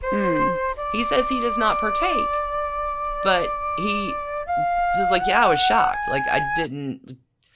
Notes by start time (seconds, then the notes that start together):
0.02 C5
0.76 D5
4.46 F5
5.18 F#5
5.90 G#5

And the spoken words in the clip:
Mm. He says he does not partake, but he just like, yeah, I was shocked. Like, I didn't.